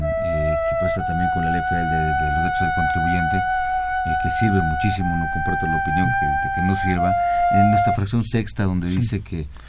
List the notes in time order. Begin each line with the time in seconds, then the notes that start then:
0.00 E5
0.97 F#5
4.98 G5
6.96 F5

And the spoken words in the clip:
eh, qué pasa también con la ley federal de, los derechos del contribuyente eh, que sirve muchísimo no comparto la opinión que, de que no sirva. En nuestra fracción sexta donde dice que